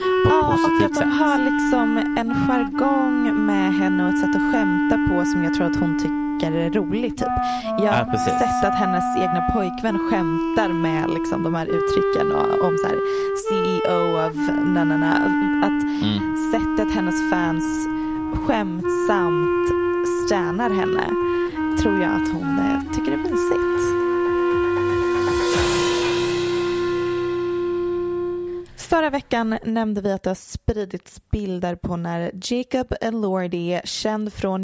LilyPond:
\new Staff \with { instrumentName = "clarinet" } { \time 4/4 \tempo 4 = 67 fis'8 e'8 d'4. cis'8 d'4~ | d'1 | b8 a8 b2 e'4~ | e'4 g'2 a'4 |
d'2 dis'2~ | dis'4 f'2 fis'8 f'8 | dis'4 cis'8 dis'8 f'2~ | f'1 | }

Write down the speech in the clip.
På ett Ja, och positivt att de sätt. har liksom en jargong med henne och ett sätt att skämta på som jag tror att hon tycker är roligt typ. Jag har Ja, sett att hennes egna pojkvän skämtar med liksom de här uttrycken och, om så här CEO of na na na. Att Mm. sättet hennes fans skämtsamt stannar henne tror jag att hon eh, tycker är mysigt. Förra veckan nämnde vi att det har spridits bilder på när Jacob Elordi, känd från